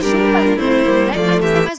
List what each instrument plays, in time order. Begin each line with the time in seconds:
0.00 cello G3, viola D4, violin G4 A#4
0.45 violin F4
0.56 cello A3, viola C4, violin E4 C5
0.84 cello G3, viola A#3
1.12 cello F3, viola A3, violin F4 D5
1.41 cello E3, violin G4 E5